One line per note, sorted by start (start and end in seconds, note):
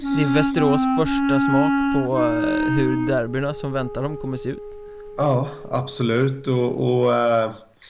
0.00 0.52 C#4
0.52 1.02 C4
1.02 2.07 C#4
2.11 3.16 D#4
3.16 6.82 G#4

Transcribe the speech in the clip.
Det är Västerås första smak på eh, hur derbyna som väntar dem kommer se ut. Ja, absolut. Och, och eh,